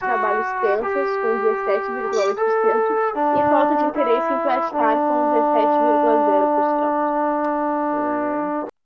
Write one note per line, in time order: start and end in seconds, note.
0.01 0.80 F#4
0.82 2.36 G4
2.36 3.14 A4
3.14 3.93 D4
3.94 4.72 E4
4.72 8.66 D4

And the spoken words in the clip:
trabalho extensas, com 17,8%, e falta de interesse em praticar, com 17,0%. É,